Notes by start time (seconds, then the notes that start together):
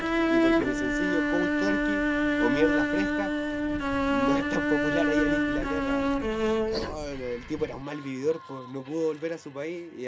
0.00 E4
0.63 D4
3.80 C#4
4.40 D4
5.63 C#4
6.21 A3